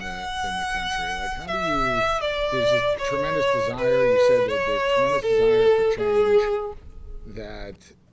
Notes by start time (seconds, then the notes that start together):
0.00 F#5
1.47 E5
2.21 D5
2.98 C#5
3.78 B4
4.48 C#5
5.22 A4
5.97 G#4